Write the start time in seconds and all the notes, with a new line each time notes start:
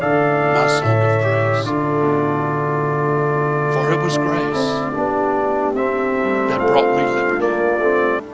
0.00 D3 A4 D5 F5
0.81 A2 C#5 E5
1.22 G4
1.64 D3 F4 A4 D5
4.10 D4
4.51 C4 E4
4.93 B3 D4 G4
5.73 C4 E5
6.57 A3 F4 F5
7.39 A#3 D5
7.79 A3 C4